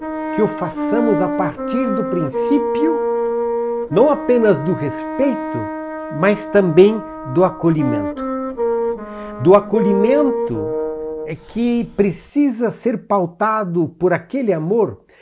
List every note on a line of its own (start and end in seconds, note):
0.00 0.74 D#4
0.74 1.52 D4
1.56 2.31 C4
2.31 3.87 A#3
3.89 7.77 D#4
7.77 8.14 D4
8.14 8.53 C4
8.56 8.94 A#3
8.94 9.71 G#3
9.71 10.49 A#3
10.52 11.30 D#3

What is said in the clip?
que o façamos a partir do princípio não apenas do respeito, mas também do acolhimento. Do acolhimento é que precisa ser pautado por aquele amor